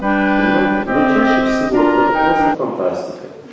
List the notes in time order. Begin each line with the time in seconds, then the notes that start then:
0.00 G3 D4 B4 G5
0.85 C4 G4 D#5
1.70 D4 F4 A#4 A#5
2.12 D#4 G5
2.35 D4